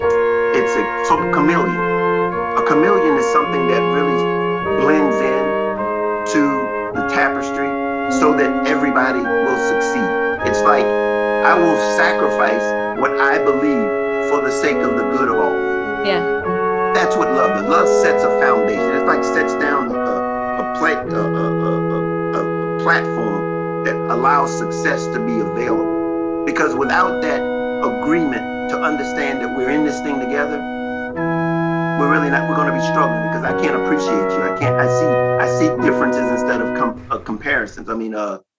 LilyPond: <<
  \new Staff \with { instrumentName = "trumpet" } { \time 4/4 \tempo 4 = 52 cis''4 c''4 cis''2~ | cis''4 c''4 f''2 | g''4 gis''2~ gis''16 e''8.~ | e''4~ e''16 fis''4 cis''8 dis''8 e''8.~ |
e''4~ e''16 dis''4 e''4.~ e''16~ | e''2.~ e''16 fis''8.~ | fis''2. gis''4~ | gis''4 fis''8 e''8 dis''4 b'4 | }
  \new Staff \with { instrumentName = "horn" } { \time 4/4 ais'4. a'8 ais'4 gis'4 | ais'4 gis'2. | ais'4 c''2~ c''16 gis'8.~ | gis'4~ gis'16 fis'8 gis'8 a'4 gis'8.~ |
gis'16 fis'4 b'2~ b'8.~ | b'1~ | b'1~ | b'4 ais'4 fis'2 | }
  \new Staff \with { instrumentName = "trombone" } { \time 4/4 f'1 | dis'2 cis'2~ | cis'4 dis'2~ dis'16 cis'8.~ | cis'2~ cis'16 fis'4 b8.~ |
b16 cis'4 fis'4 gis'4.~ gis'16~ | gis'2.~ gis'16 dis'8.~ | dis'2. e'4 | dis'4 cis'4 b4 dis'4 | }
  \new Staff \with { instrumentName = "tuba" } { \time 4/4 ais4 f4 ais4 f4 | g4 gis4 cis'4 c'4 | ais4 gis2~ gis16 cis'8.~ | cis'8. b8 a8 gis8 fis4 gis8.~ |
gis16 ais4 b4 e4.~ e16~ | e2~ e16 e'4 b8.~ | b2. e4~ | e4 fis4 b,4 b4 | }
>>